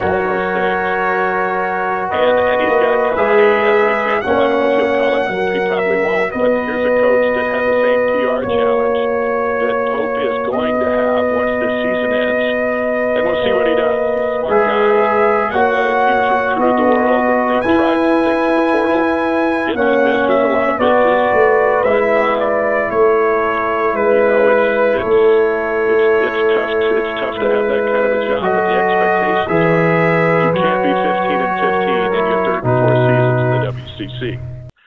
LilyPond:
<<
  \new Staff \with { instrumentName = "trumpet" } { \time 4/4 \tempo 4 = 57 cis''2 dis''4 e''4 | fis''4. e''8 dis''2 | cis''2 dis''2~ | dis''4.~ dis''16 e''4 fis''4 dis''16~ |
dis''8. gis''2 fis''8 e''8 d''16~ | d''8. e''8 d''8 cis''4 b'4 cis''16~ | cis''2 b'4 dis''4 | e''4 cis''2 b'4 | }
  \new Staff \with { instrumentName = "horn" } { \time 4/4 ais'2 b'2 | cis''4 ais'4 b'2 | cis''2 b'2~ | b'2~ b'8. cis''4 b'16~ |
b'2~ b'8. cis''4 b'16~ | b'4.~ b'16 a'4 b'4 a'16~ | a'2 b'4 a'4 | b'2 ais'4 fis'4 | }
  \new Staff \with { instrumentName = "trombone" } { \time 4/4 fis'2. gis'4 | cis'4 fis'2.~ | fis'1~ | fis'4.~ fis'16 gis'4 fis'4~ fis'16~ |
fis'8. e'2 cis'4 fis'16~ | fis'8. e'2.~ e'16~ | e'2. fis'4 | gis'4 fis'4. e'8 dis'4 | }
  \new Staff \with { instrumentName = "tuba" } { \time 4/4 fis2 b8 ais8 gis4 | ais4 fis4 b2 | ais2 b2~ | b8. ais4 gis4 ais4 b16~ |
b8. e'2 ais4 b16~ | b16 a8 gis4 a4 gis4 a16~ | a2 gis4 fis4 | e4 fis2 b,4 | }
>>